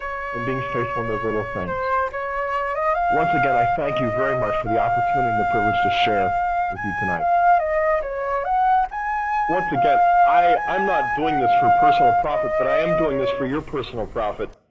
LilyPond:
\new Staff \with { instrumentName = "flute" } { \time 4/4 \tempo 4 = 142 cis''1 | c''4 cis''4. dis''8 f''4~ | f''4 dis''2 f''4~ | f''1 |
gis''4 f''4 dis''4 cis''4 | fis''4 gis''2 f''4~ | f''4 gis''4. fis''8 f''4~ | f''4 dis''2 cis''4 | }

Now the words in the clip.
and being faithful in those little things. Once again, I thank you very much for the opportunity and the privilege to share with you tonight. Once again, I, I'm not doing this for personal profit, but I am doing this for your personal profit.